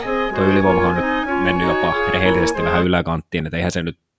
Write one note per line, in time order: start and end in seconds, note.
0.00 0.30 C4
0.00 0.31 G#4
0.00 0.32 D#5
0.00 2.84 G#5
0.30 0.61 G#3
0.30 0.62 F#4
0.30 0.59 C5
0.59 0.92 A#3
0.59 0.96 F4
0.59 0.91 C#5
0.92 1.23 C4
0.92 1.27 D#4
0.92 1.26 D#5
1.23 1.55 C#4
1.23 1.58 F4
1.23 2.53 C#5
1.58 1.91 D#4
1.58 1.89 F#4
1.91 2.22 F4
1.91 2.22 G#4
2.22 2.54 A#3
2.22 2.54 E4
2.53 2.84 G#3
2.53 2.84 G#4
2.53 2.84 C5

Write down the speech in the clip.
toi ylivoimahan on nyt mennyt jopa rehellisesti vähän yläkanttiin, että eihän se nyt,